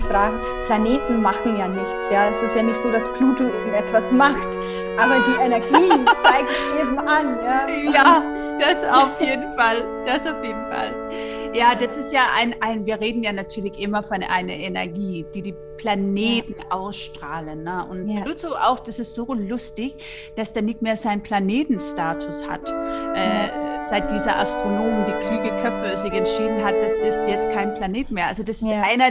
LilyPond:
<<
  \new Staff \with { instrumentName = "flute" } { \time 4/4 \tempo 4 = 69 dis''4 e''4 fis''8 e''8 dis''4 | cis''2. d''4 | e''4 fis''2 e''4~ | e''2 d''2~ |
d''1~ | d''1~ | d''2 e''4 fis''4~ | fis''4 e''2 fis''4 | }
  \new Staff \with { instrumentName = "viola" } { \time 4/4 b'2 cis''4. b'8~ | b'4 ais'2 b'4 | a'1~ | a'1~ |
a'1~ | a'1~ | a'1 | b'2 a'2 | }
  \new Staff \with { instrumentName = "horn" } { \time 4/4 fis'4 gis'4 fis'2~ | fis'1 | e'4 d'2 cis'4~ | cis'2 fis'2~ |
fis'1~ | fis'1~ | fis'2 e'4 d'4~ | d'2 cis'4 a4 | }
  \new Staff \with { instrumentName = "bassoon" } { \time 4/4 b4 gis4 ais4 b4 | fis2. b8 cis'8 | d'8 cis'8 d'4 d4 a4~ | a2 d2~ |
d1~ | d1~ | d4 d'4 cis'4 d'8 cis'8 | b8 a8 g4 a4 d4 | }
>>